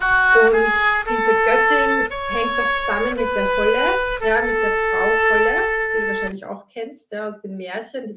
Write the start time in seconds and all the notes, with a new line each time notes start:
0.00 F#4
0.52 G#4
1.05 A4
2.10 C#5
3.16 B4
4.20 A4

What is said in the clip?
Und diese Göttin hängt auch zusammen mit der Holle, ja, mit der Frau Holle, die du wahrscheinlich auch kennst, ja, aus den Märchen, die